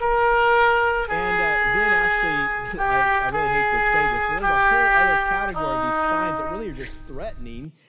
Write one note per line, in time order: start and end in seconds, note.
0.00 1.08 A#4
1.08 2.74 G#4
2.77 3.32 G4
3.32 4.41 G#4
4.41 5.52 G4
5.54 6.65 D#4